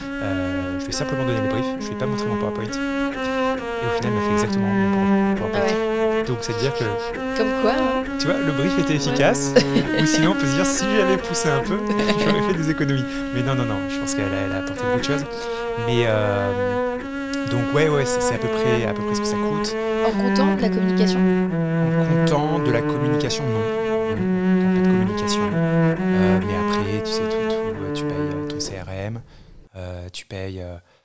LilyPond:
\new Staff \with { instrumentName = "cello" } { \time 4/4 \tempo 4 = 67 cis'4 c'4 gis4 cis'8 c'8 | ais8 gis8 g4 a4 ais4 | c'4 cis'4 cis4 dis'8 cis'8 | c'8 ais8 gis4 cis'2~ |
cis'8 b16 cis'16 ais4 b4 cis'4 | b8 a8 gis4 a8 g8 fis4 | e4 d4 a4 fis4 | gis8 e8 fis8 gis8 a4 d4 | }